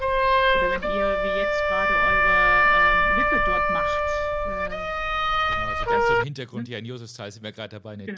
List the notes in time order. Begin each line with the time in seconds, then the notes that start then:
0.00 C5
0.81 D5
4.70 D#5
5.86 A#4